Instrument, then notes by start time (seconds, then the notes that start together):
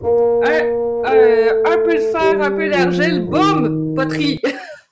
tuba
0.02 A#3
1.08 A3
2.19 G3
2.73 F3
3.28 D#3